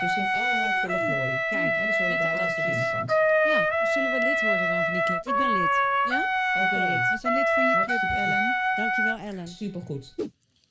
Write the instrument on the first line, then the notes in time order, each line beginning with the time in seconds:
trumpet
0.00 F#5
0.88 E5
3.08 D#5
3.70 E5
5.26 C#5
6.10 F#5
7.24 E5
7.88 F#5